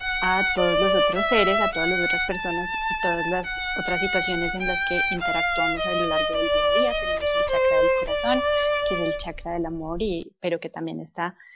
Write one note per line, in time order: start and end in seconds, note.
0.00 0.56 F#5
0.56 1.14 D5
1.15 1.72 E5
1.72 2.30 F#5
2.31 3.43 A5
3.43 4.58 F#5
4.59 5.17 G5
5.20 5.77 F5
5.77 6.34 D#5
6.34 6.89 D5
6.89 7.18 D#5
7.21 7.48 D5
7.48 8.06 C5
8.07 9.23 D5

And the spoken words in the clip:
a todos los otros seres, a todas las otras personas y todas las otras situaciones en las que interactuamos a lo largo del día a día. Tenemos el chakra del corazón, que es el chakra del amor, y, pero que también está